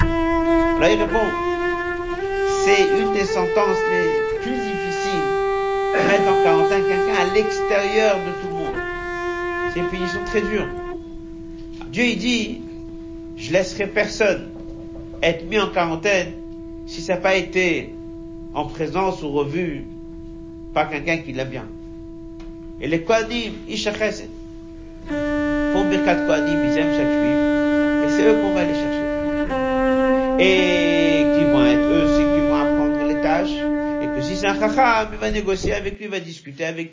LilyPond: \new Staff \with { instrumentName = "cello" } { \time 4/4 \tempo 4 = 55 e'4 f'4 g'4 a'4 | g'1 | f'2 e'2~ | e'1~ |
e'1~ | e'2. d'4~ | d'2. c'4 | d'1 | }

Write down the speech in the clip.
Alors il répond, c'est une des sentences les plus difficiles de mettre en quarantaine quelqu'un à l'extérieur de tout le monde. C'est une punition très dure. Dieu il dit, je laisserai personne être mis en quarantaine si ça n'a pas été en présence ou revu par quelqu'un qui l'aime bien. Et les Kohanim, Isha Chesed, font Birkat Kohanim, ils aiment chaque juif, et c'est eux qu'on va aller chercher. Et qui vont être eux, c'est qui vont apprendre les tâches, et que si c'est un chacham, il va négocier avec lui, il va discuter avec